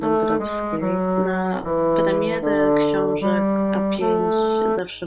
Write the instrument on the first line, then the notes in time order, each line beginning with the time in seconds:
bassoon
0.01 A3
0.38 G#3
0.80 F#3
1.63 E3
2.40 D3
3.20 G3
3.99 A3